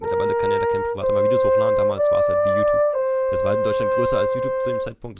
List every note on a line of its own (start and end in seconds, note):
0.01 0.99 A#4
1.00 1.96 C5
1.96 2.94 D5
2.94 4.90 C5